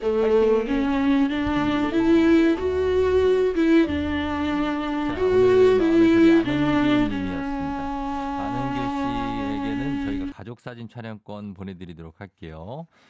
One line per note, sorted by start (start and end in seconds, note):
0.02 0.66 A3
0.67 1.29 C#4
1.29 1.92 D4
1.92 2.57 E4
2.57 3.54 F#4
3.55 3.87 E4
3.87 5.16 D4
5.16 5.79 F#4
5.79 6.44 E4
6.44 7.09 D4
7.10 10.32 C#4